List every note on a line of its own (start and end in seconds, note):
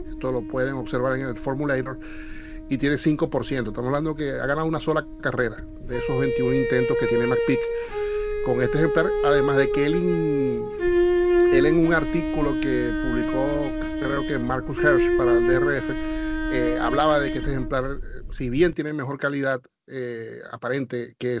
0.00 5.90 D#4
5.92 7.89 A#4
7.90 10.79 G#4
10.79 11.77 F4
11.83 14.75 D#4
14.75 15.73 F4
15.73 17.70 D#4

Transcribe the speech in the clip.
Esto lo pueden observar en el Formulator. Y tiene 5%. Estamos hablando que ha ganado una sola carrera de esos 21 intentos que tiene McPhee con este ejemplar. Además de que él, él en un artículo que publicó, creo que Marcus Hirsch para el DRF, eh, hablaba de que este ejemplar, eh, si bien tiene mejor calidad eh, aparente que